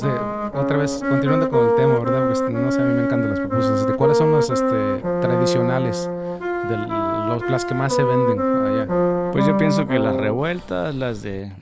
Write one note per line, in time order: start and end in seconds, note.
0.00 0.50 G#3
0.51 0.99 C#3
0.99 1.24 C#4
1.24 1.49 C4
1.51 2.01 A#3
2.03 2.51 C4
2.51 3.49 C#4
3.49 3.99 C4
3.99 4.47 A#3
4.47 4.97 C4
5.02 6.39 F3
6.39 6.88 F4
6.88 7.38 E4
7.39 7.87 F4
7.87 8.35 B3
8.35 8.85 C4
8.87 9.35 F3
9.35 9.85 G3
9.86 10.36 C3